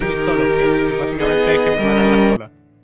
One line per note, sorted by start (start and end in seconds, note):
0.00 1.19 D#3
0.00 1.77 D#4
0.00 1.16 G4
0.00 1.17 A#4
1.18 1.77 B3
1.18 1.77 G#4
1.18 2.37 D#5
1.77 2.37 G3
1.77 2.37 C#4
1.77 2.37 A#4